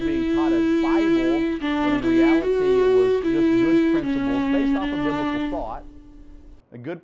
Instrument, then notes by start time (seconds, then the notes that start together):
viola
0.00 E4
1.61 D4
2.03 E4
2.41 F#4
3.23 E4
4.02 C#4
4.80 D4